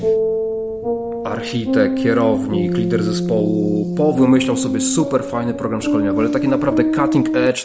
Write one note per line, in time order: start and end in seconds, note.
0.00 0.83 A3
0.83 1.65 A#3
1.65 2.48 C4
2.50 4.14 F3
4.14 4.96 C4
4.96 5.80 C#4
5.83 6.66 D4
6.67 7.47 D#4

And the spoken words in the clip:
architekt, kierownik, lider zespołu powymyślał sobie super fajny program szkoleniowy, ale taki naprawdę cutting edge,